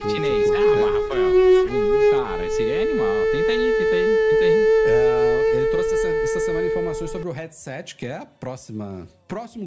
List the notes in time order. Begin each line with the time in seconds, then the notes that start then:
0.00 G#4
1.11 F#4
1.68 G#4
2.24 A4